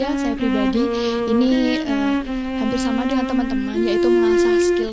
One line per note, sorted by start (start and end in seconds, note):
0.00 0.38 C#4
0.39 0.74 C4
0.74 1.49 A#3
1.50 1.85 D#4
1.85 2.23 C#4
2.25 3.73 C4
3.73 4.86 F4